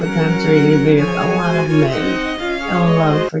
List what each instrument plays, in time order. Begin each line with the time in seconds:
0.00 cello F#3, viola C#4, violin A#4 F#5
0.96 cello F3, viola G#4, violin C#5 G#5
1.19 cello F#3
1.42 cello G#3, viola F#4, violin C5
1.66 cello A#3, viola F4, violin C#5
1.87 cello C4, viola D#4, violin D#5 F#5
2.38 cello C#4, viola F4, violin F5
2.60 viola G#4, violin C#5
2.85 cello G#3, violin D#5
3.08 viola F#4, violin C5